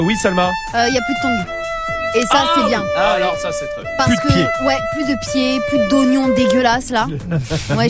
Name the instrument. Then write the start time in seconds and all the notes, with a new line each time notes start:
violin
0.00 A5
0.76 G5
0.97 F5
1.47 E5
2.43 D5
3.84 E5
5.27 D5
6.21 C5